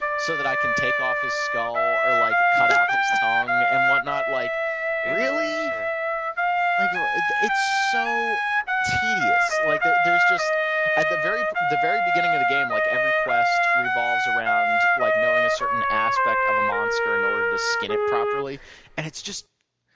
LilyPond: \new Staff \with { instrumentName = "trumpet" } { \time 4/4 \tempo 4 = 104 d''2. e''4 | f''4 g''4 f''4 e''4~ | e''2. f''4 | gis''4 g''4 gis''4 fis''4 |
f''8 dis''8 f''4 dis''2 | f''2 dis''4 f''4 | fis''4 f''4 dis''4 cis''4 | c''4 ais'2 gis'4 | }